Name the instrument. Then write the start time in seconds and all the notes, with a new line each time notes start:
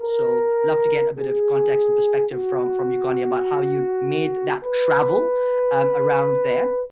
horn
0.00 A#4
1.16 G#4
2.31 F#4
4.62 B4